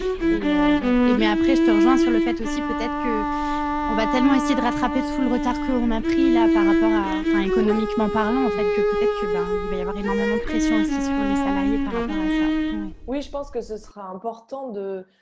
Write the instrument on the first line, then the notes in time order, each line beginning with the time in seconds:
viola
0.00 F#4
0.20 E4
0.42 D4
0.82 B3
1.18 E4
2.43 D4
6.03 E4
7.05 D#4
7.24 E4
7.45 F#4
7.68 G#4
10.04 A#4
10.48 D#4
10.88 C#4
11.91 A#3
12.08 D#4